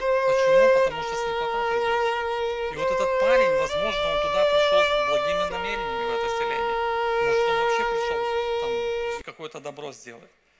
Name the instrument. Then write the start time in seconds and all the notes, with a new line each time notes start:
violin
0.00 C5
0.90 A#4
2.77 C5
3.69 D5
5.50 A#4